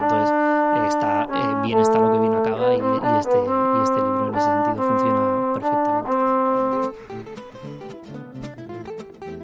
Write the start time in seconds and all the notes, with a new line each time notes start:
0.00 D4
1.28 C#4
1.69 A3
2.57 B3
2.79 C4
3.02 D4
3.24 B3
3.45 C4
4.33 D4
4.76 C4
5.61 D4
6.06 C4